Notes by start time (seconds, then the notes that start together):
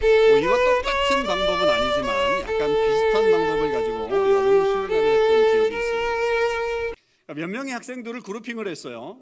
0.01 A4
0.42 B4
0.83 C#5
1.24 D5
2.02 C#5
2.47 A4
4.09 G4
4.89 A4
5.70 A#4